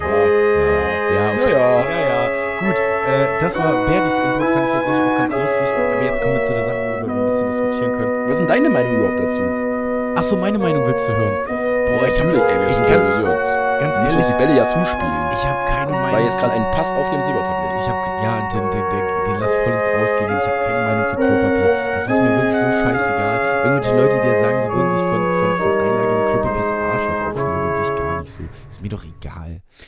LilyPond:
<<
  \new Staff \with { instrumentName = "trumpet" } { \time 4/4 \tempo 4 = 68 dis''2 e''2 | fis''4 gis''4 e''2 | dis''1 | cis''4 dis''4 f''4 fis''4 |
gis''2 ais''2~ | ais''4 cis''4 dis''4 f''4 | fis''4 gis''8 fis''8 f''4 dis''4 | cis''2 c''4 cis''4 | }
  \new Staff \with { instrumentName = "horn" } { \time 4/4 c''2 cis''2 | b'2 cis''2 | b'1 | cis''4 b'2 cis''4 |
dis''4 cis''2.~ | cis''4 ais'4 c''4 cis''4~ | cis''4 dis''4 cis''4 c''4 | cis''8 b'8 ais'4 gis'2 | }
  \new Staff \with { instrumentName = "trombone" } { \time 4/4 gis'2. a'4 | fis'4 e'8 fis'8 gis'4 fis'4~ | fis'1~ | fis'2 gis'4 fis'4~ |
fis'4 f'4 fis'2~ | fis'2 gis'2 | ais'4 gis'2.~ | gis'4 dis'2 e'4 | }
  \new Staff \with { instrumentName = "tuba" } { \time 4/4 gis2 cis'2 | dis'4 e'8 dis'8 cis'8 b8 ais4 | b1 | ais4 b4 ais8 gis8 ais4 |
b4 cis'4 fis2~ | fis2 gis4 cis'4 | c'8 ais8 c'4 cis'4 gis4 | f4 g4 gis4 cis4 | }
>>